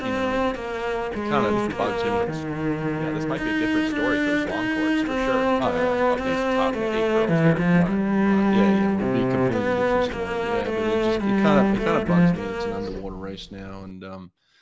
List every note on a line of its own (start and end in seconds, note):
0.00 0.55 C4
0.55 1.11 A#3
1.14 1.70 G#3
1.71 2.27 A#3
2.27 3.37 D#3
3.37 3.91 D#4
3.91 4.47 D4
4.50 5.06 D#4
5.06 5.63 C4
5.63 6.18 B3
6.18 6.73 C4
6.73 7.28 A3
7.28 7.56 E3
7.58 7.86 F3
7.87 8.99 G3
9.01 9.52 C3
9.52 10.08 B3
10.12 10.65 A#3
10.65 11.20 A3
11.20 11.76 G3
11.78 12.06 A3
12.07 12.34 F3
12.34 12.90 A#3